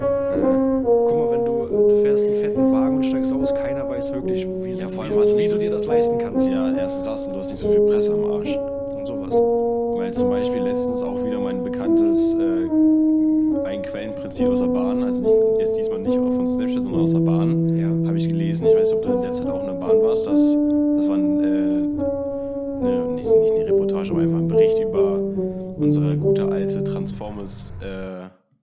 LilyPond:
\new Staff \with { instrumentName = "tuba" } { \time 4/4 \tempo 4 = 71 cis'8 c'8 ais4 gis4 c'4 | cis'4 fis4 gis4 ais8 c'8 | cis'4 gis4 cis'4 ais4 | b2 e'4 dis'4 |
cis'4 b4 a4 b4 | e2 a8 b8 cis'8 a8 | d'2 cis'4 b8 a8 | g8 e8 a8 g8 fis8 d8 g4 | }